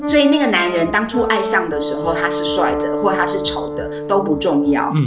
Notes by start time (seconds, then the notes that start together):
0.00 D4
0.54 G#3
1.11 A3
1.69 D3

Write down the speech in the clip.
所以那个男人当初爱上的时候，他是帅的，或他是丑的都不重要，嗯。